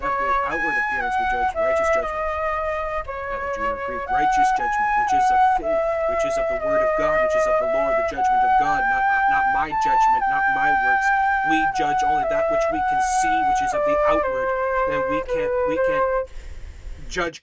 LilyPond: \new Staff \with { instrumentName = "flute" } { \time 4/4 \tempo 4 = 118 cis''4 gis''4 fis''4 e''4 | dis''2 cis''2 | fis''4 gis''4 fis''4 e''4~ | e''4 dis''2 e''4 |
fis''4 g''2 a''4 | g''2. fis''4 | e''4 fis''2 d''4 | c''2 b'4 c''4 | }